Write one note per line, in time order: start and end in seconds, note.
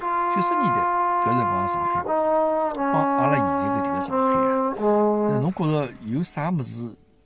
0.00 2.05 F4
2.07 2.74 D#4
2.74 4.08 C#4
4.08 4.76 C4
4.77 5.45 G#3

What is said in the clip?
九十年代搿辰光上海，帮阿拉现在的迭个上海啊，这侬觉着有啥物事